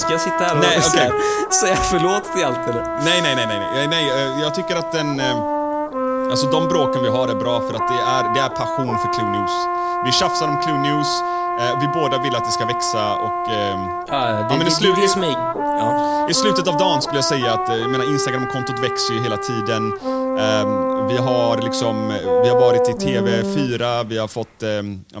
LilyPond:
\new Staff \with { instrumentName = "trombone" } { \time 4/4 \tempo 4 = 81 e'4 fis'8 gis'8 fis'4 e'4~ | e'2. d'4 | c'2~ c'8 f'4 e'8 | f'1~ |
f'2. e'4 | f'8 e'8 d'4 c'8 d'8 e'8 fis'8 | g'2. c'4~ | c'2 b4 g4 | }